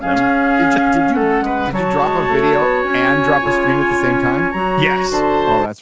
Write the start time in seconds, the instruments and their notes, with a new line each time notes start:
0.00 clarinet C#4, bassoon C#4, oboe G#4, flute F5
1.13 bassoon A3, oboe A4, flute F#5
1.40 bassoon G#3, oboe B4
1.71 bassoon F#3, clarinet F#4, oboe C#5, flute A5
2.00 bassoon G#3
2.27 bassoon A3
2.58 bassoon B3
2.83 bassoon C#4, flute G#5
3.41 bassoon C#3, clarinet F4
3.99 bassoon C#4
4.51 bassoon F#3, clarinet F#4, flute A#5
5.10 bassoon D3, oboe C5, flute A5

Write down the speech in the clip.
him. Did you did you did you drop a video and drop a stream at the same time? Yes, Oh, that's